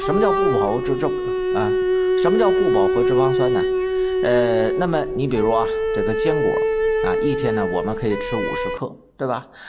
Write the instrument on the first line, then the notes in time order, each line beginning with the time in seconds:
viola
0.00 G4
0.67 F#4
5.34 A4
8.10 B4